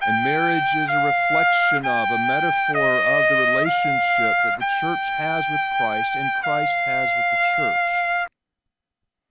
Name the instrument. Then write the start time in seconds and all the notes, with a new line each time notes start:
trumpet
0.00 G5
0.87 F5
1.83 G5
2.74 D#5
3.65 F5
4.60 G5
6.42 F5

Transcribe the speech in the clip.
And marriage is a reflection of, a metaphor of the relationship that the church has with Christ and Christ has with the church.